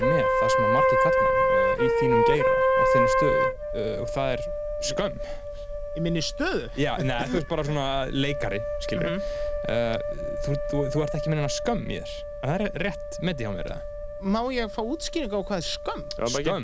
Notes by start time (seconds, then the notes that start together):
0.00 C5
1.77 A#4
2.39 C5
3.52 D5